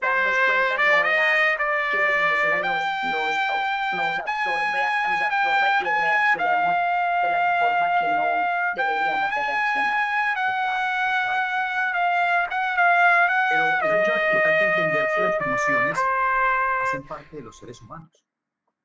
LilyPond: \new Staff \with { instrumentName = "trumpet" } { \time 4/4 \tempo 4 = 113 c''4. d''8 dis''4 d''4~ | d''4 g''2. | gis''2 g''4 gis''4 | f''1~ |
f''8 g''4 gis''2 fis''8~ | fis''2~ fis''8 f''4 fis''8 | f''4 fis''4 dis''2~ | dis''4 d''4 c''2 | }